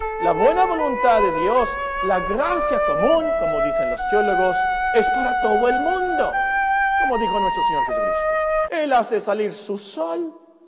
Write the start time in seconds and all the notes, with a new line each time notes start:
0.00 A4
0.78 B4
1.56 C#5
2.37 D5
3.18 E5
3.97 F#5
6.32 G5
7.11 A#5
7.87 D#5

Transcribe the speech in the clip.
La buena voluntad de Dios, la gracia común, como dicen los teólogos, es para todo el mundo, como dijo nuestro Señor Jesucristo. Él hace salir su sol